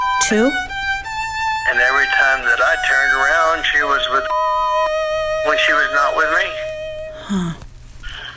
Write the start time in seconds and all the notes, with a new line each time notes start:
0.00 G5
0.33 F#5
0.69 G5
1.04 A5
1.72 G5
2.42 F#5
3.79 D#5